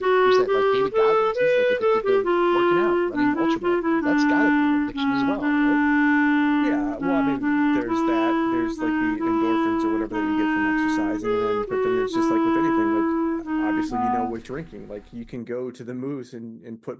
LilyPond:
\new Staff \with { instrumentName = "clarinet" } { \time 4/4 \tempo 4 = 134 fis'4 g'4 a'4 b'4 | a'8 g'8 f'2 d'8 e'8 | f'8 e'8 d'2 cis'4 | d'2.~ d'8 cis'8~ |
cis'8 d'4 e'2 dis'8~ | dis'8 e'2 dis'4.~ | dis'4 gis'4 fis'4 e'4~ | e'2 dis'4 b4 | }